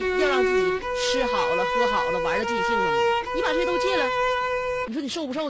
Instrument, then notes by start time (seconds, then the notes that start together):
violin
0.00 F#4
0.81 B4
2.42 A#4
3.25 B4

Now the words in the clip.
要让自己吃好了、喝好了、玩的尽兴了吗？你把这些都戒了，你说你瘦不瘦？